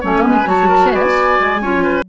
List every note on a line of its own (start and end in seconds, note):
0.00 0.24 A3
0.00 0.44 C#4
0.00 0.23 C#5
0.00 0.48 G#5
0.24 0.45 G#3
0.24 0.49 B4
0.44 0.90 F#3
0.44 1.57 F#4
0.44 0.68 C#5
0.44 0.90 A5
0.68 0.90 A#4
0.90 1.38 B3
0.90 1.61 D5
0.90 2.02 G#5
1.39 1.60 G#3
1.60 2.02 C#4
1.60 2.02 F4
1.60 1.83 C#5
1.83 2.02 B4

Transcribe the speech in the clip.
want dan heb je succes. Mhm.